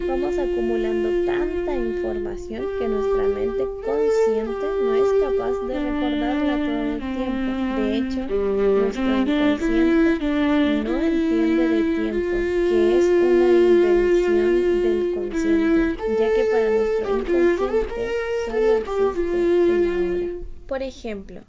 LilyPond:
\new Staff \with { instrumentName = "viola" } { \time 4/4 \tempo 4 = 94 f'1 | g'2 a'4 g'4~ | g'4 d'2 c'4~ | c'4 g4 c'8 d'8 e'4 |
d'4 e'2 f'4~ | f'1 | e'4 a'4.~ a'16 g'16 f'8 g'16 a'16 | ais'4 a'8 g'8 f'2 | }